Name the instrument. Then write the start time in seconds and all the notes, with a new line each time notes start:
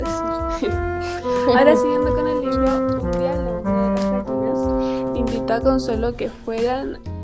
bassoon
0.00 E4
0.61 F4
1.21 B3
2.42 C4
3.01 F3
3.63 G3
4.24 C3